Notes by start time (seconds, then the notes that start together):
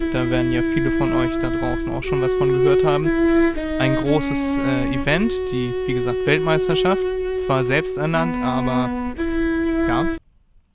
0.00 E4
2.03 F#4
3.03 E4
3.55 D#4
4.05 C#4
5.07 F#4
8.12 B3
9.18 E4